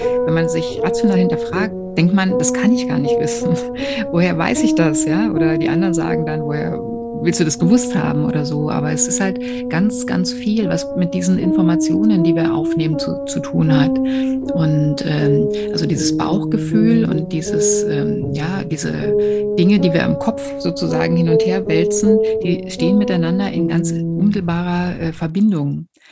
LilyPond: \new Staff \with { instrumentName = "tuba" } { \time 4/4 \tempo 4 = 79 b4 ais4 fis4 b4 | ais8 b8 cis'4 dis'4 e'4 | ais2 b2~ | b2 cis'4 dis'4 |
e'4 cis'4 c'4 cis'4 | gis4 dis4 e8 fis8 gis4 | cis4 gis4 cis'4. b8 | a8 gis8 a8 fis8 b4 e4 | }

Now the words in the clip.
wenn man sich rational hinterfragt, denkt man, das kann ich gar nicht wissen. woher weiß ich das? Ja? Oder die anderen sagen dann, woher willst du das gewusst haben oder so? Aber es ist halt ganz, ganz viel, was mit diesen Informationen, die wir aufnehmen, zu, zu tun hat. Und ähm, also dieses Bauchgefühl und dieses, ähm, ja, diese Dinge, die wir im Kopf sozusagen hin und her wälzen, die stehen miteinander in ganz unmittelbarer äh, Verbindung.